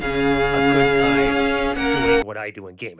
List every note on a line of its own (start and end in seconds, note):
0.00 1.25 C#3
0.00 2.22 C#4
0.00 1.76 G#4
0.00 1.75 F5
1.26 1.76 C#4
1.75 2.22 A#3
1.75 2.22 A#4
1.75 2.22 F#5